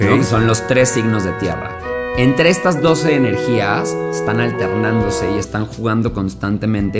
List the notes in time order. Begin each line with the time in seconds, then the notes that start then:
0.00 F#3 F#4 A#4 C#5
1.81 B3 B4 D#5
2.70 D#3 B3 F#4 B4
3.63 E3 G#4 C#5
4.50 F#3 A#3 F#4
4.98 E4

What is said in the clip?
¿no? Que son los tres signos de tierra. Entre estas 12 energías están alternándose y están jugando constantemente.